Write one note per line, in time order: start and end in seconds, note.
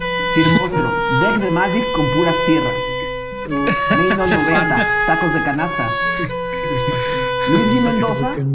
0.00 0.69 B4
0.72 1.39 A#4
1.39 3.49 B4
3.50 4.18 C#5
4.18 5.58 G#4
5.58 6.27 C#5
6.28 8.38 B4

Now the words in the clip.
Sir Monstruo, deck de Magic con puras tierras. Menos 90, tacos de canasta. Luis Gui Mendoza,